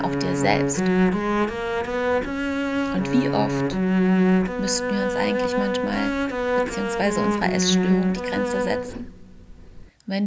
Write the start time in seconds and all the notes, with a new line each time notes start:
0.00 C#3
0.76 F#3
1.12 G#3
1.48 A#3
1.85 B3
2.24 C#4
2.98 C#3
3.71 F#3
4.46 B3
5.93 C#4
6.29 B3
6.69 A#3
7.04 G#3
7.43 F#3
8.15 B3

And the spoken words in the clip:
auch dir selbst. Und wie oft müssten wir uns eigentlich manchmal bzw. unserer Essstörung die Grenze setzen. Wenn